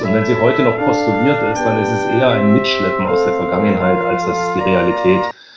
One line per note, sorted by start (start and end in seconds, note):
0.00 0.76 C#4
0.00 0.77 E4
0.00 1.55 A4
0.00 0.77 E5
0.77 1.53 D4
0.77 2.30 D4
0.77 1.53 F5
1.54 2.30 B3
1.54 3.06 G4
1.54 2.30 G5
2.30 3.06 C4
2.30 3.79 C4
2.30 3.06 E5
3.06 3.82 A3
3.06 3.44 A4
3.06 4.58 F5
3.45 4.20 A#4
3.79 4.58 F3
3.79 5.31 F4
4.20 4.58 A4
4.58 5.31 A#3
4.58 5.31 D5
4.58 5.31 A#5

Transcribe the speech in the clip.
Und wenn sie heute noch postuliert ist, dann ist es eher ein Mitschleppen aus der Vergangenheit, als dass es die Realität